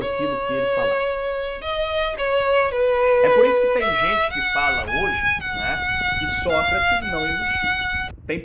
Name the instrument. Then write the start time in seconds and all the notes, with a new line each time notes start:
violin
0.01 C#5
1.61 D#5
2.18 C#5
2.71 B4
3.80 E5
4.30 F#5
4.87 G#5
5.40 F#5
6.49 F5
7.01 F#5